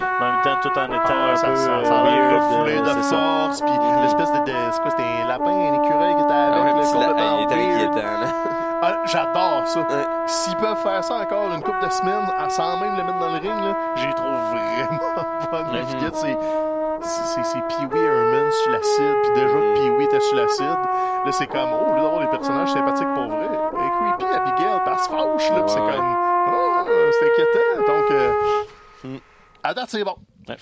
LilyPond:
\new Staff \with { instrumentName = "trombone" } { \time 4/4 \tempo 4 = 67 fis'4 e'4 d'4 cis'4 | d'4 e'4 d'2~ | d'4 e'2.~ | e'4 fis'2 e'4~ |
e'2 dis'4 e'4 | a'4 gis'2 fis'4 | dis'4 cis'4 dis'8 f'8 fis'4 | dis'4 f'4 ais'4 gis'4 | }